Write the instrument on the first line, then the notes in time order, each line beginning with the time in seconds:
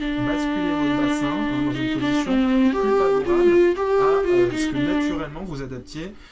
viola
0.00 D4
1.75 D#4
2.00 D4
2.25 C4
2.72 G4
3.25 F4
3.76 G4
4.24 F4
4.51 D#4
4.73 D4